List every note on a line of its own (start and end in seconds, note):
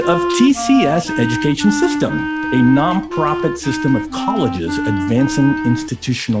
0.00 0.50 F4
0.53 1.04 A#3
1.04 1.55 D#4
1.56 2.05 D4
2.05 3.08 D#4
3.08 3.59 F4
3.60 4.08 D#4
4.08 4.59 C4
4.64 5.14 D4
5.14 5.89 D#4